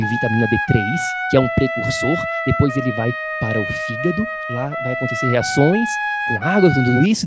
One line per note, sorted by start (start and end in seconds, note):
0.00 0.67 G#5
0.67 1.35 F#5
1.35 2.67 E5
2.67 4.69 D#5
4.70 5.37 E5
5.39 5.72 F#5
5.72 6.40 G#5
6.40 7.06 F#5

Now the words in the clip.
em vitamina D3, que é um precursor. Depois ele vai para o fígado, lá vai acontecer reações com água, com tudo isso.